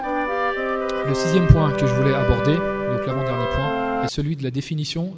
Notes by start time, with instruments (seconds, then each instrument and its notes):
0.00 bassoon B3, clarinet D4, oboe D5, flute G5
0.27 clarinet G4, flute F5
0.54 bassoon C4, flute D#5
0.79 oboe B4
1.05 bassoon C3, oboe C5
1.54 bassoon G3, oboe B4, flute D5
3.07 bassoon C4, oboe C5, flute E5
3.35 bassoon B3
3.60 bassoon A3, clarinet C4, flute F5